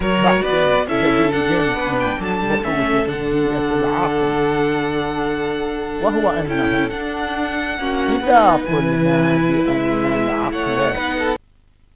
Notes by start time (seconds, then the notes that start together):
0.00 F#3 F#4 A#4 C#5
0.42 B3 B4 D5
0.87 C#4 E4 A4 E5
1.31 D4 F#5
1.73 B3 B4
1.99 G5
2.19 F#3 A4 A5
2.40 G3
2.62 A3 C#4 E5
3.06 D3 D4 F#5
6.01 D4
6.47 C#4 E4 G5
6.89 D4 F#5
7.78 A#3 C#4 F#4
8.20 B3 D#4 B4
8.64 E3 E4 G#5
9.64 G#3 E5
10.50 A3 C#5 F#5
10.94 B3 D#4 B4
11.18 A4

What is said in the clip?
بحث جديد في بحوث حجية العقل وهو أنه إذا قلنا بأن العقل